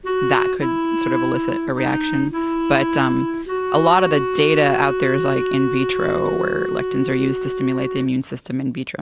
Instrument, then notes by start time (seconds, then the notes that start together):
clarinet
0.03 F#4
0.58 E4
1.73 D#4
2.31 E4
3.45 F#4